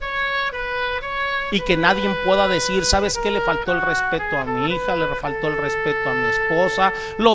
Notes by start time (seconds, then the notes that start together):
0.00 C#5
0.52 B4
1.01 C#5
1.58 B4
3.14 A#4
3.65 F#4
4.18 G#4
4.45 A4
4.69 B4
5.23 A4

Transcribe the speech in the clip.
Y que nadie pueda decir, ¿sabes qué? Le faltó el respeto a mi hija, le faltó el respeto a mi esposa, lo